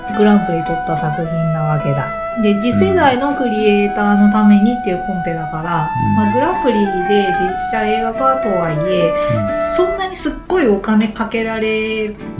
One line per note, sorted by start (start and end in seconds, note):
0.00 1.23 F#5
1.23 3.10 E5
3.12 5.61 F#5
5.61 6.85 A5
6.85 7.47 G5
7.47 8.10 F#5
8.12 8.74 E5
8.74 9.35 D5
9.35 9.98 E5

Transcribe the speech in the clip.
グランプリ取った作品なわけだ。で次世代のクリエイターのためにっていうコンペだから、うん。まあ、グランプリで実写映画化とはいえそんなにすっごいお金かけられる